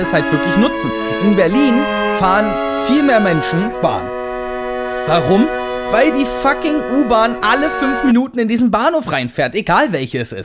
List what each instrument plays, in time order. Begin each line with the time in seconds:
0.00 cello C#4, saxophone E4, oboe G#4, clarinet C#5
0.71 cello A3, oboe C#5
1.48 cello G#3, saxophone G#4, oboe C5, clarinet D#5
2.21 cello C#4, oboe C#5, clarinet E5
2.97 cello A#3, saxophone F#4, clarinet F#5
3.71 cello B3, oboe B4, clarinet D#5
7.40 cello A#3, oboe C#5, clarinet F#5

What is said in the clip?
es halt wirklich nutzen. In Berlin fahren viel mehr Menschen Bahn. Warum? Weil die fucking U-Bahn alle fünf Minuten in diesen Bahnhof reinfährt, egal welche es ist.